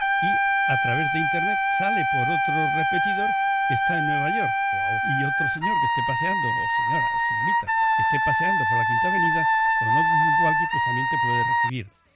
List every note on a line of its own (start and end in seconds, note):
0.00 5.59 G5
5.61 7.64 A#5
7.66 10.70 A5
10.70 11.69 A#5